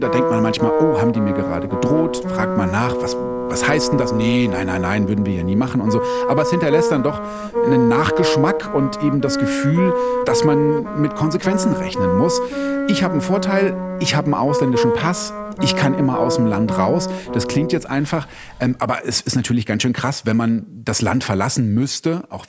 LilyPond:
\new Staff \with { instrumentName = "bassoon" } { \time 4/4 \tempo 4 = 108 e4 dis4 cis4 b,4 | fis4 b,2.~ | b,2~ b,8 b4. | ais8 gis4 ais4 dis4 gis8~ |
gis8 cis'4 b4 ais4 gis8~ | gis8 fis4 b4 cis'4 fis8~ | fis2 b8 ais8 gis4 | fis4 e4 fis4 b,4 | }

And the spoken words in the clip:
Da denkt man manchmal, oh, haben die mir gerade gedroht? Fragt man nach, was, was heißt denn das? Nee, nein, nein, nein, würden wir ja nie machen und so. Aber es hinterlässt dann doch einen Nachgeschmack und eben das Gefühl, dass man mit Konsequenzen rechnen muss. Ich habe einen Vorteil, ich habe einen ausländischen Pass, ich kann immer aus dem Land raus. Das klingt jetzt einfach, ähm, aber es ist natürlich ganz schön krass, wenn man das Land verlassen müsste, auch